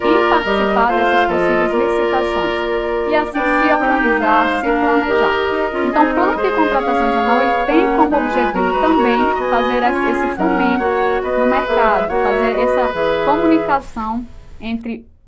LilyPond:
<<
  \new Staff \with { instrumentName = "flute" } { \time 4/4 \tempo 4 = 139 d''4 dis''4 f''4 dis''4 | d''2.~ d''8. g''16~ | g''4.~ g''16 f''2 dis''16~ | dis''2.~ dis''8. f''16~ |
f''4.~ f''16 fis''4 gis''4 ais''16~ | ais''4.~ ais''16 gis''2~ gis''16 | fis''2 dis''4 e''4 | fis''8 e''8 dis''4 e''2 | }
  \new Staff \with { instrumentName = "oboe" } { \time 4/4 ais'2 c''4 a'4 | ais'2.~ ais'8. d''16~ | d''8. g'4 c''4 ais'4~ ais'16~ | ais'4.~ ais'16 gis'8 ais'8 c''4 cis''16~ |
cis''2~ cis''8. b'4 ais'16~ | ais'16 b'8 cis''8 ais'8 dis''4~ dis''16 cis''8 gis'8 | ais'4 cis''4 b'2 | cis''4 b'2. | }
  \new Staff \with { instrumentName = "clarinet" } { \time 4/4 f'4 g'4 f'2~ | f'2.~ f'8. d'16~ | d'8. dis'2 d'4 g'16~ | g'4~ g'16 f'8 dis'4 gis'4~ gis'16~ |
gis'4.~ gis'16 cis'4 dis'8 f'8 fis'16~ | fis'2~ fis'8. f'4~ f'16 | cis'4 fis'2 gis'4 | fis'2 gis'2 | }
  \new Staff \with { instrumentName = "bassoon" } { \time 4/4 ais4 g4 a4 f4 | ais2.~ ais8. b16~ | b8. c'8 ais8 gis4 ais4 dis16~ | dis8. dis'8 cis'8 c'4 gis4 cis'16~ |
cis'8. b4 ais4 gis4 fis16~ | fis16 gis8 ais8 dis'8 b4 cis'4~ cis'16 | fis4 ais4 b4 ais8 gis8 | ais4 b4 e2 | }
>>